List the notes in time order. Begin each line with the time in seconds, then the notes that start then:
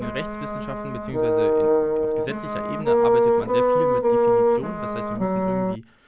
0.00 G#3
1.12 D#3
2.28 G#3
2.84 A#3
3.46 B3
4.02 A#3
4.61 G#3
5.18 F#3